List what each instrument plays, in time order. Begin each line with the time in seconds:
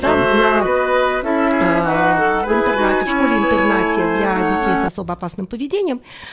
0.00 bassoon A3, clarinet F#4, oboe C5, flute E5
0.60 bassoon B3, oboe B4, flute D#5
1.22 bassoon C#4, clarinet E4, oboe A4, flute E5
1.51 oboe G#4
1.83 bassoon D#4, oboe F#4, clarinet B4, flute F#5
2.17 clarinet A4
2.42 bassoon E4, clarinet G#4, oboe B4, flute G#5
2.75 bassoon D#4, clarinet F#4
3.04 bassoon C#4, clarinet E4, oboe C#5
3.40 bassoon B3
3.67 bassoon A3
3.97 oboe C5
4.27 clarinet D#4, oboe C#5, flute F#5
4.60 clarinet C#4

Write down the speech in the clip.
Там на в интернате, в школе-интернате для детей с особо опасным поведением